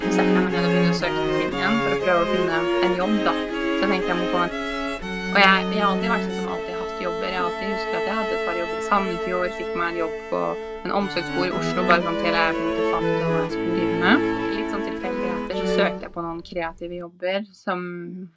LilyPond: <<
  \new Staff \with { instrumentName = "violin" } { \time 4/4 \tempo 4 = 120 gis'4 cis''4 dis''4 f''4 | dis''4 cis''4 dis''4 cis''4 | dis''4 e''4 fis''8. dis''4~ dis''16 | e''8 fis''8 e''2.~ |
e''1~ | e''2 fis''4 e''4 | d''4 cis''4 b'4 a'4~ | a'2 b'4 d''4 | }
  \new Staff \with { instrumentName = "violin" } { \time 4/4 dis'4 gis'4 ais'8 c''8 cis''4 | c''4 ais'4 gis'2~ | gis'2 a'2~ | a'1~ |
a'1~ | a'2. gis'8 a'8 | b'4. a'4 gis'8 e'4~ | e'2. a'4 | }
  \new Staff \with { instrumentName = "viola" } { \time 4/4 c'4 cis'4 fis'4 gis'4~ | gis'8 fis'8 f'4 dis'4 e'4 | dis'4 cis'2.~ | cis'1~ |
cis'1~ | cis'2 d'8 cis'8 b4 | e'2~ e'8 d'8 cis'4~ | cis'2 b4 fis'4 | }
  \new Staff \with { instrumentName = "cello" } { \time 4/4 fis4 f4 dis4 cis4 | gis4 ais4 c'4 cis'4 | c'4 cis'4 fis2~ | fis4 a2.~ |
a1~ | a2 d4 e8 fis8 | gis4 a4 e4 a,4~ | a,4 a4 gis4 fis4 | }
>>